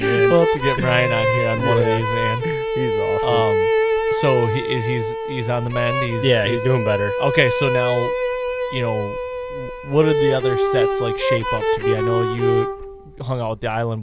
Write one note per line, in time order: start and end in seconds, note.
0.01 0.38 G4
0.38 0.58 A4
0.59 0.79 B4
0.80 1.59 C5
1.59 1.79 B4
1.82 2.00 A4
2.00 2.40 B4
2.40 5.70 A4
5.70 6.09 C#5
6.09 9.99 B4
9.99 10.39 A4
10.40 11.19 G4
11.19 11.39 C5
11.42 11.59 B4
11.59 11.79 A4
11.82 11.97 G4
11.97 12.37 F#4
12.39 12.79 G4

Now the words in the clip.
man. We'll have to get Brian on here on one of these, man. he's awesome. Um, so he is he's he's on the mend. He's yeah, he's doing better. okay. So now, you know, what did the other sets like shape up to be? I know you hung out with the Island